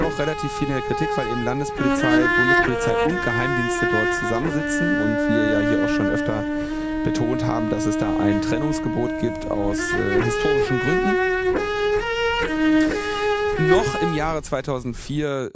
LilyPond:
\new Staff \with { instrumentName = "cello" } { \time 4/4 \tempo 4 = 135 gis'1 | cis'8 dis'8 f'4 ais4 f'4~ | f'2 d'2~ | d'2. dis'4~ |
dis'1~ | dis'2 f'8 fis'8 gis'4 | fis'2 gis'4 ais'4 | dis'4 gis'4. fis'8 gis'4 | }